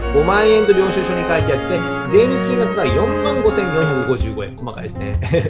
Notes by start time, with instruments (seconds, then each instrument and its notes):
0.00 cello A#3, trombone A#4, violin C#5, oboe F#5
0.70 cello C4, trombone G#4, violin D#5
1.39 cello C#4, oboe F5
1.76 violin C#5
2.05 cello F#3, trombone A#4, oboe D#5
2.77 cello G#3, trombone G#4, violin C5
3.47 cello C#3, violin C#5, oboe F5